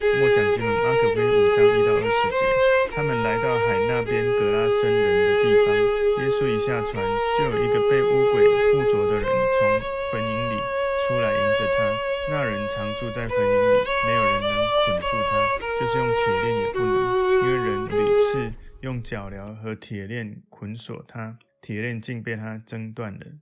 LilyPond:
\new Staff \with { instrumentName = "violin" } { \time 4/4 \tempo 4 = 104 gis'4 ais'4 gis'4. ais'8 | c''4 ais'2 gis'4~ | gis'1 | ais'4 gis'2. |
c''4 cis''2.~ | cis''2. b'4 | cis''4 d''4 cis''4 ais'4~ | ais'4 fis'2 gis'4 | }